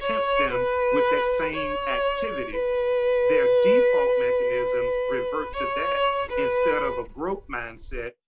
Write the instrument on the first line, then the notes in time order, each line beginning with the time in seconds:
violin
0.00 C#5
0.50 B4
1.53 C#5
2.52 B4
5.53 C#5
6.29 B4